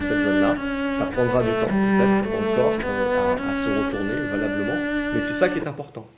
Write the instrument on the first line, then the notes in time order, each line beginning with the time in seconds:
cello
0.00 D4
0.56 C#4
1.14 B3
1.39 A3
1.70 G3
2.24 A3
2.82 B3
3.37 C#4
3.92 D4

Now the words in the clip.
cette zone-là. Ça prendra du temps, peut-être encore, euh, à, se retourner valablement, mais c'est ça qui est important.